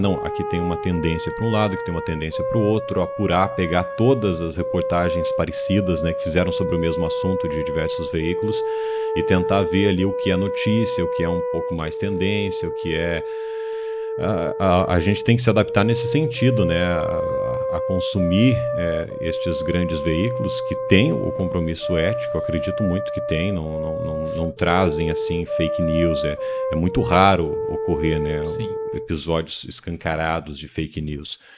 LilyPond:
\new Staff \with { instrumentName = "horn" } { \time 4/4 \tempo 4 = 66 gis'4 ais'4. c''8 cis''4~ | cis''4 c''4 cis''4 b'4~ | b'4 a'2 b'4~ | b'4 a'2.~ |
a'4 ais'4 c''2 | d''4 c''2. | d''2 cis''4 a'4 | d''4 c''8 ais'8 a'2 | }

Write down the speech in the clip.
Não, aqui tem uma tendência para um lado, aqui tem uma tendência para o outro, apurar, pegar todas as reportagens parecidas, né, que fizeram sobre o mesmo assunto de diversos veículos e tentar ver ali o que é notícia, o que é um pouco mais tendência, o que é a, a, a, gente tem que se adaptar nesse sentido, né? A, a consumir é, estes grandes veículos que têm o compromisso ético, acredito muito que tem, não, não, não, não trazem assim fake news. É, é muito raro ocorrer né? episódios escancarados de fake news.